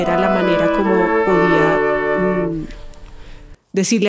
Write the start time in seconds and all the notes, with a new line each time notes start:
0.00 G#3 B3 B4 E5
0.40 E4 D5
0.84 A3 A4 C#5
1.25 D3 F#4 D5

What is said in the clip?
era la manera como podía mm, decirle